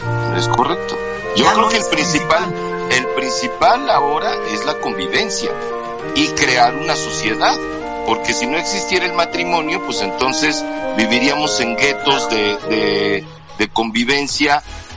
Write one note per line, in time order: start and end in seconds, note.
0.00 0.61 A#2
0.00 0.60 D4
0.00 0.60 F4
0.00 0.59 A#4
0.59 1.21 G3
0.59 1.20 G4
0.59 1.21 A#4
0.59 1.79 D#5
1.21 1.79 A3
1.21 4.80 F4
1.21 2.08 C5
1.79 2.40 A#3
1.79 2.39 D5
2.08 2.38 A#4
2.40 2.99 F3
2.40 3.00 A4
2.40 3.62 C5
2.99 3.59 A3
2.99 3.60 C5
3.60 4.19 A#3
3.60 10.80 A#4
3.60 6.01 D5
4.19 4.79 G#3
4.80 5.40 G3
4.80 5.40 G4
5.40 6.00 A#3
5.40 5.70 G#4
5.70 5.99 F4
5.99 7.22 D#3
5.99 7.79 G4
5.99 7.80 D#5
7.23 7.79 D#4
7.79 9.29 A#3
7.79 9.29 D4
7.79 10.20 F5
9.29 9.62 C4
9.29 9.60 D#4
9.62 9.92 D4
9.62 9.94 F4
9.92 10.21 A#3
9.92 10.24 D4
10.21 10.52 D#4
10.21 12.01 D#4
10.21 11.41 G5
10.52 10.81 D4
10.80 11.09 C4
10.80 11.99 C5
11.09 11.39 A#3
11.40 12.00 G#3
11.40 12.61 F5
11.99 12.60 A#3
11.99 12.61 D4
11.99 12.29 A#4
12.32 12.62 G#4
12.61 13.22 D#3
12.61 13.21 A#3
12.61 13.22 G4
12.61 13.21 D#5